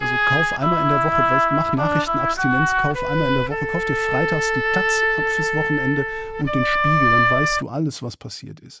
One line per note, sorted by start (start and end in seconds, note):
0.00 0.58 G#4
0.61 1.76 E4
1.76 2.06 D4
2.06 2.35 E4
2.36 2.94 F#4
2.94 3.49 B4
3.49 6.44 A4
6.46 7.62 D5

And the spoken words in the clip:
Also kauf einmal in der Woche, mach Nachrichtenabstinenz, kauf einmal in der Woche, kauf dir freitags die Taz fürs Wochenende und den Spiegel, dann weißt du alles, was passiert ist.